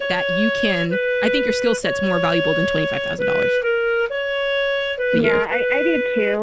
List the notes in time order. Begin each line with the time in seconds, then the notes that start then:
0.00 C#5
0.89 B4
1.83 C#5
3.18 B4
3.63 A#4
4.09 C#5
4.98 B4
5.22 A#4
5.49 B4